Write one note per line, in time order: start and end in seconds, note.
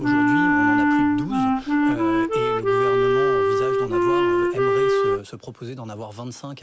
0.00 1.27 D4
1.27 1.59 C4
1.66 1.95 D4
1.95 2.28 E4
2.28 2.61 A4
2.62 3.89 G4
3.89 4.54 F4
4.54 5.19 G4